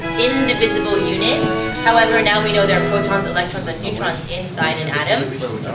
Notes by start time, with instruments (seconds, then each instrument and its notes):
0.00 cello E4, viola B4, violin E5 G#5
0.26 cello D#4
0.58 cello C#4, viola E4, violin G#4
0.90 cello B3
1.15 cello A3, violin C#5 F#5
1.72 cello B3, viola D#4, violin B4
2.01 violin A4
2.29 cello E3, viola B3, violin G#4 E5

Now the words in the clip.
indivisible unit. However, now we know there are protons, electrons, and neutrons inside an atom.